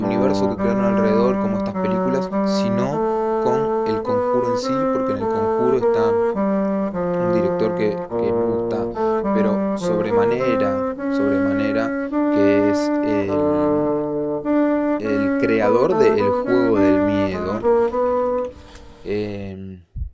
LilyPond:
\new Staff \with { instrumentName = "bassoon" } { \time 4/4 \tempo 4 = 104 g,4 g2 fis4 | g4 a2 b4 | c'4 a4 ais4 g4 | f2 ais,4. a8 |
g4 f8 ais8 c'4 cis'4~ | cis'4 d'2 d4~ | d4 d'4 cis'4 b8 a8 | b8 cis'8 d'4 gis8 ais8 b4 | }